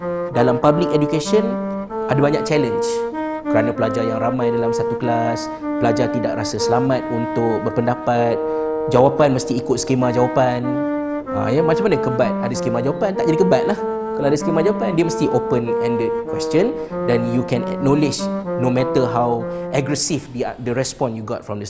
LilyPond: \new Staff \with { instrumentName = "bassoon" } { \time 4/4 \tempo 4 = 96 f8 dis8 d4 g4 a4 | ais4 dis'8 d'8 c'4 ais4 | dis'4 d'4. ais8 dis'4~ | dis'4 dis2. |
dis'4 d'4 c'8 ais8 a8 g8 | f4 ais4 a4 g4 | a4 ais4 dis4 f4 | fis4 g8 f8 e4 f4 | }